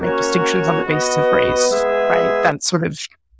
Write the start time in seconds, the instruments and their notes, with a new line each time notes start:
0.00 bassoon A#3, trombone C#4, trumpet F#4, clarinet C#5
0.86 bassoon B3, trombone B3, clarinet D#5
1.70 bassoon G#3, trumpet G#4, clarinet E5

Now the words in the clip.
make distinctions on the basis of race, right? That's sort of